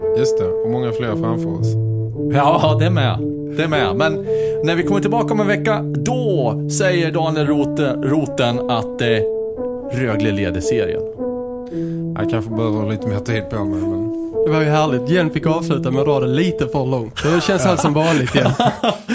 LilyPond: \new Staff \with { instrumentName = "tuba" } { \time 4/4 \tempo 4 = 113 a2 e4 a,4 | d4 a,4 d4 g4 | a4 d2.~ | d2 d'4. cis'8 |
b4 a4 b8 cis'8 d'4 | a4 b4 e4 e'8 dis'8 | cis'8 b8 cis'8 dis'8 e'4 a4 | b4 e4 a2 | }